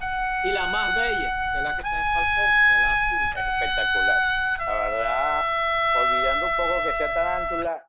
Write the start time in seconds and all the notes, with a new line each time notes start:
0.00 F#5
1.83 G#5
3.36 F#5
4.58 E5